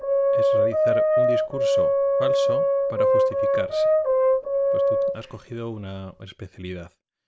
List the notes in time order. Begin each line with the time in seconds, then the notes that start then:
0.00 C#5
0.71 D#5
1.49 C#5
2.95 C5
3.30 C#5
3.69 D#5
4.04 C5
4.43 C#5